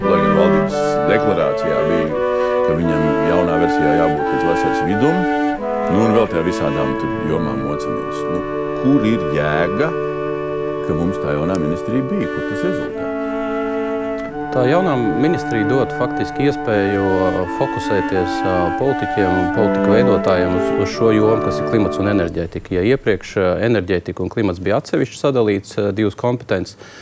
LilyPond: <<
  \new Staff \with { instrumentName = "flute" } { \time 4/4 \tempo 4 = 86 d''8 e''8 fis''4 e''4 d''4 | e''4 fis''4 g''4 fis''4 | e''8 d''8 cis''4. d''4.~ | d''1~ |
d''2~ d''8 e''4.~ | e''8 fis''2.~ fis''8~ | fis''4 a''4 g''4 fis''4 | e''2 d''2 | }
  \new Staff \with { instrumentName = "horn" } { \time 4/4 b'8 cis''8 d''4 cis''4 b'4 | a'1 | b'4 a'2.~ | a'1~ |
a'1~ | a'1~ | a'1 | b'4 a'8 g'8 fis'2 | }
  \new Staff \with { instrumentName = "clarinet" } { \time 4/4 g'4 a'4. g'8 fis'4 | e'4 d'4 e'4 d'4 | b4 e'2 fis'4~ | fis'1~ |
fis'2~ fis'8 cis'4.~ | cis'8 d'2.~ d'8~ | d'4 e'8 d'8 e'4 d'4~ | d'4 cis'4 a2 | }
  \new Staff \with { instrumentName = "cello" } { \time 4/4 g4 d4 a4 b4 | cis'4 d'4 cis'4 d'4 | gis4 a4 a,4 d4~ | d1~ |
d4. d'4 a4.~ | a8 d2.~ d8 | d'4 cis'2 d'4 | g4 a4 d2 | }
>>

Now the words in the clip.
Lai gan valdības deklarācijā bija, ka viņam jaunā versijā jābūt līdz vasaras vidum, nu, un vēl tajā visādām jomām mocamies. Nu, kur ir jēga, ka mums tā jaunā ministrija bija? Kur tas rezultāts? Tā jaunā ministrija dod faktiski iespēju uh, fokusēties uh, politiķiem un politika veidotājiem uz, uz šo jomu, kas ir klimats un enerģētika. Ja iepriekš uh, enerģētika un klimats bija atsevišķi sadalīts divas kompetences,